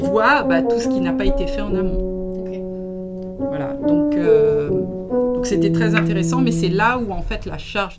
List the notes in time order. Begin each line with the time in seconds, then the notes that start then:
0.00 C#4
0.43 C4
0.64 A#3
0.83 C4
1.24 C#4
1.70 F#3
3.39 C#4
3.82 D4
4.23 A3
4.67 F#3
5.10 B3
5.51 E3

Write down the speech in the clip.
voit bah, tout ce qui n'a pas été fait en amont. Ok. Voilà, donc euh, donc c'était très intéressant, mais c'est là où en fait la charge